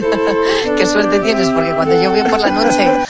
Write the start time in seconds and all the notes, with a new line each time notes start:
0.00 A3 E4 A4 C5
0.63 B3 D4 D5
0.92 G4
1.21 C4 E5
1.83 A3 A4 F#5
2.44 B3 D4 B4 G5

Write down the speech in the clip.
Qué suerte tienes, porque cuando yo voy por la noche